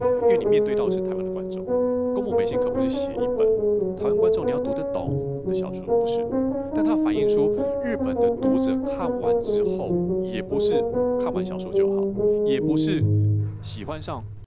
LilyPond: \new Staff \with { instrumentName = "tuba" } { \time 4/4 \tempo 4 = 143 b8 ais8 gis4 fis2 | b4. ais8 b8 c'8 cis'8 b8 | a8 gis8 fis8 gis8 a8 b8 cis'4 | cis4 fis4 ais4 c'8 cis'8 |
dis'4 gis4 cis'4 c'8 ais8 | c'4 cis'8 b8 ais8 gis8 fis8 f8 | fis4 gis8 ais8 b4 fis4 | g4 gis4 dis4 gis,4 | }